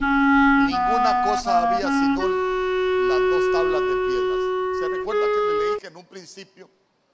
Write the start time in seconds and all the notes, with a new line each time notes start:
0.00 C#4
0.70 B3
1.44 A#3
1.82 C#4
2.17 F#4
5.08 G#4